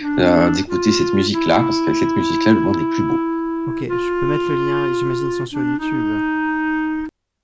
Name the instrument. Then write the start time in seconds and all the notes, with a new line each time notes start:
clarinet
0.00 D4
0.67 F4
1.30 E4
3.86 F4
5.51 D4
5.78 D#4